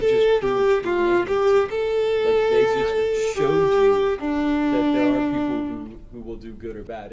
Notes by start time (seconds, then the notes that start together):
0.00 A4
0.41 G4
0.84 F4
1.27 G4
1.70 A4
3.35 G4
4.19 D4